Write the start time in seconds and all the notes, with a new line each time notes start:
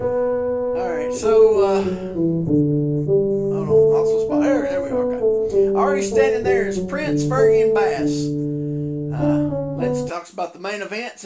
0.00 B3
1.22 A3
1.53 G3
1.84 F#3
2.15 E3
2.47 D3
3.06 G3
3.68 A3
4.29 D4
4.59 C#4
4.90 B3
5.20 A3
5.52 G3
6.11 A3
6.44 G3
6.75 F#3
7.04 D3
7.36 A3
7.96 D3
9.19 D4
9.48 C#4
9.78 B3